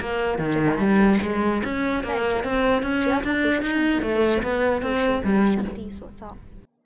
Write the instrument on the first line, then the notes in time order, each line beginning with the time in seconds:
cello
0.00 A#3
0.38 D#3
0.78 G3
1.22 G#3
1.64 C#4
2.03 A#3
2.43 C4
2.82 C#4
3.23 D4
3.61 D#4
4.02 A3
4.42 B3
4.81 C4
5.23 G3